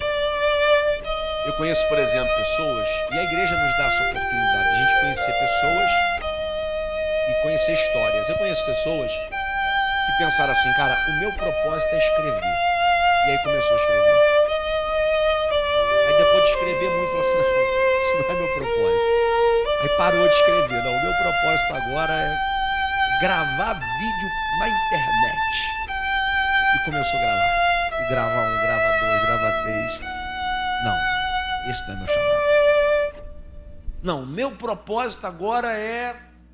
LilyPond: \new Staff \with { instrumentName = "violin" } { \time 4/4 \tempo 4 = 58 d''4 dis''2 f''4 | g''4 f''4 dis''2~ | dis''4 g''2 dis''4 | f''4 d''4 dis''4 d''4 |
c''2 ais'4 d''4 | f''4 g''2 a''4~ | a''4 g''4 f''4 e''4~ | e''4 fis''2 d''4 | }